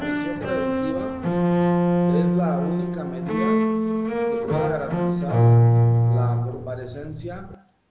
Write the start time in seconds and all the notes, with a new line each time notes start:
0.00 D4
0.44 C4
1.24 F3
3.28 A3
4.09 A#3
4.50 D#3
4.91 F3
5.31 A#2